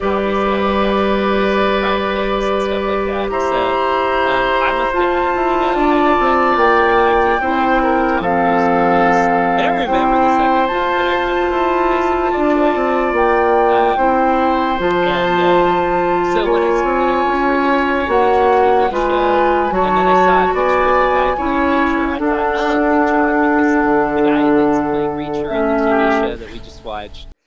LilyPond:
<<
  \new Staff \with { instrumentName = "flute" } { \time 4/4 \tempo 4 = 73 d''1 | ais''2 a''2 | g''2 f''2 | g''4 a''2. |
g''2 a''2 | gis''2 fis''4 gis''4 | a''4 gis''2 fis''4~ | fis''2. e''4 | }
  \new Staff \with { instrumentName = "oboe" } { \time 4/4 b'1 | c''2. d''4~ | d''4 c''8 ais'8 a'2 | c''2. d''4~ |
d''4 c''2. | cis''2. b'4 | cis''4 d''4 cis''4 a'4~ | a'2.~ a'8 g'8 | }
  \new Staff \with { instrumentName = "clarinet" } { \time 4/4 g'1~ | g'2 f'2~ | f'4 e'4 c'2 | e'4 f'2.~ |
f'4 e'4 f'2~ | f'2 fis'4 f'4 | fis'2 e'4 d'4~ | d'2. cis'4 | }
  \new Staff \with { instrumentName = "bassoon" } { \time 4/4 g1 | e'2 f'8 e'8 d'8 c'8 | ais4 c'4 f2 | c'4 f'4 e'4 d'8 c'8 |
ais4 c'4 f2 | ais8 c'8 cis'4 ais4 gis4 | fis4 b4 cis'4 d'4~ | d'4 d2 a4 | }
>>